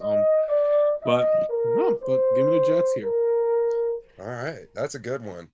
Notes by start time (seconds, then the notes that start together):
0.00 D#5
0.48 D5
1.01 D#5
1.49 A#4
2.01 C5
3.02 A#4